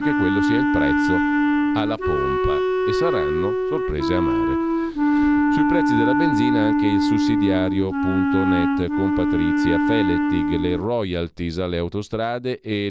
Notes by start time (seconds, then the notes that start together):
0.00 D4
1.98 F#4
3.95 E4
4.92 D4
7.87 C#4
8.85 D4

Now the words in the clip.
che quello sia il prezzo alla pompa e saranno sorprese amare. Sui prezzi della benzina anche il sussidiario.net con Patrizia Feletig, le royalties alle autostrade e